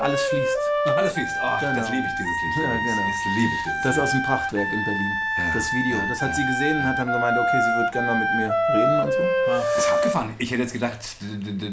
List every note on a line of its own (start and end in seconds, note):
0.00 0.28 C#5
0.28 0.55 C5
0.55 1.12 D5
1.13 2.24 G5
2.24 3.65 A#5
3.65 4.50 G5
4.55 6.18 A5
6.18 7.03 G5
7.05 7.90 F5
7.92 8.48 G5
8.48 9.04 E5
9.04 9.59 C5
9.59 10.16 D5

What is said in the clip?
Alles fließt. Alles fließt. Oh, Genau. das liebe ich, dieses Lied. Ja, genau. Das liebe ich, dieses Das Lied. aus dem Prachtwerk in Berlin. Ja, das Video. ja, Das hat ja. sie gesehen und hat dann gemeint, okay, sie würde gerne mal mit mir reden und so. Wow. Das ist abgefahren. Ich hätte jetzt gedacht,